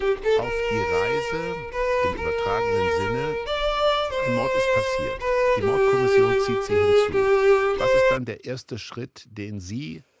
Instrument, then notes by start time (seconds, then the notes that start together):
violin
0.00 G4
0.23 A4
0.41 A#4
1.72 B4
2.17 A#4
3.46 D5
4.10 C5
5.20 B4
5.61 G4
6.68 G#4
7.12 G4
7.78 C5